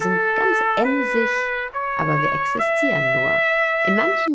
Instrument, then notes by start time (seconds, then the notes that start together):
trumpet
0.00 A4
0.84 B4
1.73 C#5
2.58 E5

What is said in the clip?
sind ganz emsig, aber wir existieren nur. In manchen